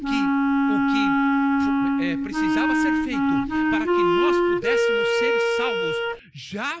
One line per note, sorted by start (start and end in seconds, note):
0.00 2.30 C#4
2.30 3.07 D#4
3.08 3.46 C#4
3.47 3.84 D#4
3.84 4.60 F4
4.61 6.15 A#4